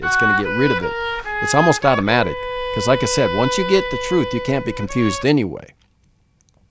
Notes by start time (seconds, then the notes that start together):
0.02 F#4
0.43 B4
0.81 A#4
1.24 G#4
1.81 C#5
2.05 B4
4.88 C#5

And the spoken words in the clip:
It's going to get rid of it. It's almost automatic. Because, like I said, once you get the truth, you can't be confused anyway.